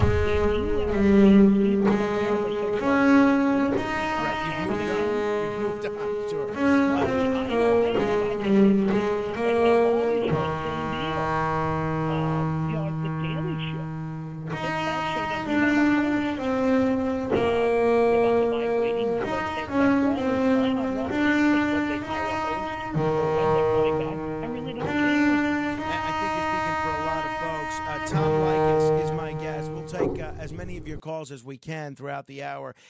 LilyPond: \new Staff \with { instrumentName = "double bass" } { \time 4/4 \tempo 4 = 64 gis4 g4 gis4 cis'4 | dis'4 gis2 cis'8 c'8 | ais8 gis8 g8 gis8 ais4 dis4~ | dis2.~ dis8 dis'8~ |
dis'8 d'4 c'4 ais4.~ | ais8 dis'8 cis'8 c'4 d'4 dis'8~ | dis'8 dis2 d'4 dis'8~ | dis'2 dis2 | }